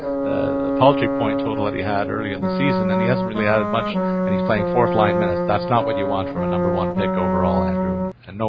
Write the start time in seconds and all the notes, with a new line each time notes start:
0.00 C#3
2.40 F#3
3.33 G#3
3.93 F#3
4.54 F3
5.73 C#3
6.34 F3
6.94 F#3